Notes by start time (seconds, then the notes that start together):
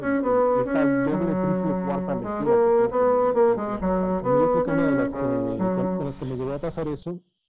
0.00 C#4
0.22 B3
0.64 C#4
1.11 F#3
2.22 G#3
2.44 A#3
2.90 B3
3.33 A#3
3.56 G#3
3.81 F#3
4.22 B3
4.65 C#4
5.11 C#3
5.58 F#3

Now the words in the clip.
El, el, esta doble, triple, cuarta lectura que puede tener una, una, tira de Mafalda. A mí yo creo que una de las que, con, las que me llegó a pasar eso